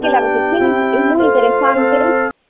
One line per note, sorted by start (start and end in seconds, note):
0.00 0.58 B3
0.00 0.58 D4
0.00 1.16 G4
0.00 1.18 G5
0.59 1.17 C4
0.59 1.17 E4
1.16 1.73 A3
1.16 1.75 F4
1.16 2.31 C5
1.16 2.31 F5
1.73 2.31 C4
1.73 2.31 A4